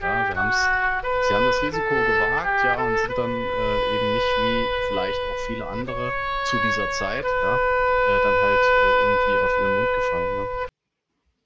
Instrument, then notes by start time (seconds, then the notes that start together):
oboe
0.00 G4
0.34 F#4
1.03 B4
1.72 A4
2.43 G4
2.77 A4
3.08 B4
5.87 C#5
7.23 B4